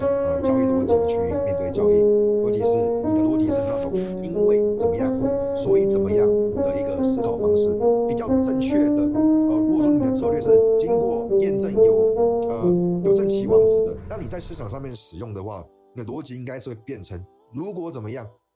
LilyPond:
\new Staff \with { instrumentName = "tuba" } { \time 4/4 \tempo 4 = 138 cis'4 c'4 ais4 cis'4 | gis2 ais4 dis'4 | cis'4 fis4 gis4 ais8 c'8 | cis'4 g4 gis4 cis'4 |
c'8 ais8 gis4 ais4 c'4 | d'4 dis'4. d'8 c'8 ais8 | a4 ais4 g4 a4 | ais4 f4 g4 a4 | }